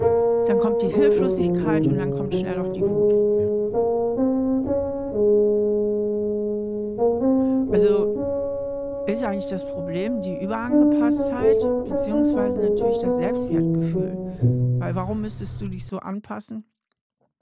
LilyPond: \new Staff \with { instrumentName = "tuba" } { \time 4/4 \tempo 4 = 129 ais2 gis8 fis8 f8 dis8 | cis4 fis4 gis2 | ais4 c'4 cis'4 gis4~ | gis2. ais8 c'8~ |
c'8 gis4 cis'2~ cis'8~ | cis'2. d'4 | cis'8 a8 b8 cis'8 d'8 b8 gis8 ais8 | b4 e4 fis4 b,4 | }